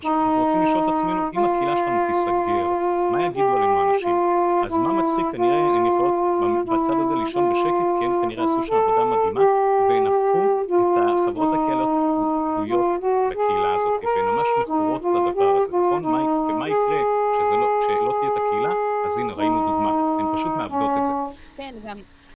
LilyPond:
\new Staff \with { instrumentName = "saxophone" } { \time 4/4 \tempo 4 = 90 dis'2 f'2~ | f'4 g'4 f'4 e'4 | f'2 e'4 f'4~ | f'8 e'8 a'4 g'2 |
f'4 dis'2 f'8 fis'8 | gis'4 ais'4 dis'8 f'8 g'8 f'8 | dis'4 gis'2.~ | gis'4 dis'2 cis'4 | }